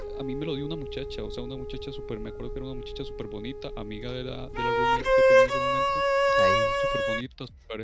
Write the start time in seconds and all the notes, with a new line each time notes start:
0.00 G#4
4.56 A#4
5.04 C5
5.48 C#5